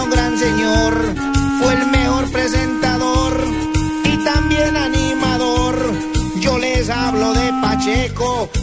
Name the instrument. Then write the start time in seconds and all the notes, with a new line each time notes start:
clarinet
0.00 D#4
1.14 C#4
2.30 D#4
6.92 C4